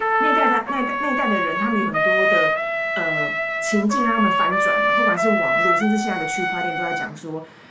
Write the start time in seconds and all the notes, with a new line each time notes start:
0.00 A4
0.66 C#5
1.93 D#5
2.56 E5
3.89 C#5
4.50 D5
5.16 E5
5.80 F#5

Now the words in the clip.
那一代的那代那一代的人，他们有很多的呃情境让他们翻转嘛。不管是网络，甚至现在的区块链，都在讲说，